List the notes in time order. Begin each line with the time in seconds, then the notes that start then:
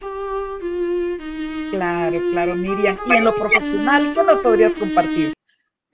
0.01 G4
0.60 F4
1.19 D#4
1.78 F4
2.66 G4
2.97 G#4
3.59 D4
4.15 G4
4.44 F4
4.76 D#4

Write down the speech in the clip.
Claro, claro, Miriam. Y en lo profesional, ¿qué nos podrías compartir?